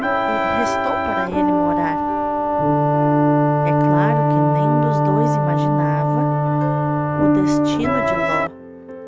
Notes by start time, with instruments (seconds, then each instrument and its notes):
0.00 tuba C#4, trombone E4, horn A4, trumpet G5
1.31 trombone D4, tuba D4, trumpet F#5
2.59 tuba D3
7.18 tuba D4
7.82 tuba C#4, trombone E4, trumpet E5